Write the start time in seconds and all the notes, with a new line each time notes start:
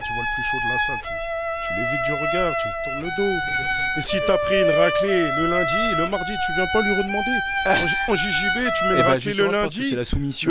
0.00 G#5
1.04 E5
3.03 F#5
4.08 D5
5.07 E5
6.12 F#5
7.07 G5
8.10 F#5
8.64 E5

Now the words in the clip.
Tu vois le plus chaud de la salle, tu, tu l'évites du regard, tu tournes le dos. Et si t'as pris une raclée le lundi, le mardi, tu viens pas lui redemander. En, en JJB, tu mets Et une bah, raclée justement, le lundi, c'est la soumission.